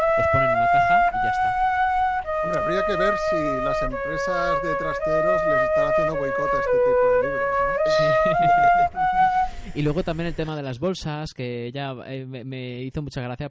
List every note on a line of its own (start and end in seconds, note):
0.00 0.55 E5
0.55 1.10 F5
1.11 2.22 F#5
2.23 3.90 D#5
3.90 4.99 C#5
4.99 6.10 D#5
6.12 6.66 C#5
6.66 7.21 B4
7.21 7.77 C#5
7.77 8.33 D#5
8.33 8.88 F5
8.93 9.49 F#5